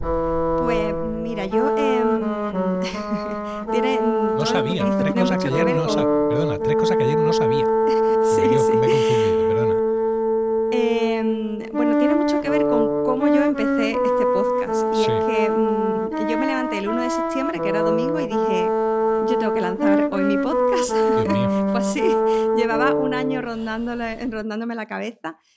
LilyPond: \new Staff \with { instrumentName = "bassoon" } { \time 4/4 \tempo 4 = 82 e2 a4 gis8 fis8 | gis4 a4. g8 fis8 e8 | d4 a2.~ | a1 |
d'4 d4 d'8 cis'8 b4 | a2 dis'4 e'4 | e4 a2 d'8 cis'8 | b8 a8 g4 a4 d4 | }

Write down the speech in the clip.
Pues mira, yo em, tiene no sabía tres cosas que ayer no perdona, tres cosas que ayer no sabía. sí, me he confundido, perdona. Em, bueno, tiene mucho que ver con cómo yo empecé este podcast. Y es que mm, yo me levanté el 1 de septiembre, que era domingo, y dije, yo tengo que lanzar hoy mi podcast. Dios mío. Fue así. Llevaba un año rondándome la cabeza,